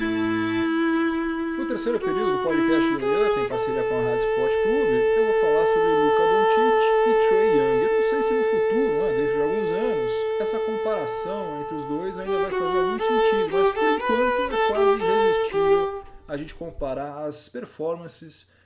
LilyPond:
\new Staff \with { instrumentName = "violin" } { \time 4/4 \tempo 4 = 120 e'1 | fis'4 e'4 gis'4 a'4~ | a'1~ | a'1~ |
a'1~ | a'1~ | a'8 g'8 fis'4 a'4 g'8 a'8 | b'4 a'8 g'8 a'4 g'4 | }